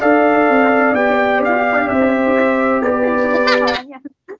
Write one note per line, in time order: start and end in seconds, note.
0.00 0.49 D4
0.00 0.94 A4
0.00 1.88 D5
0.00 0.94 F5
0.49 0.93 C4
0.93 1.87 B3
0.93 3.76 G4
0.93 1.41 G5
1.44 1.88 F5
1.88 2.80 C4
1.88 2.84 C5
1.88 2.81 E5
2.80 3.74 B3
2.80 3.76 B4
2.80 3.76 D5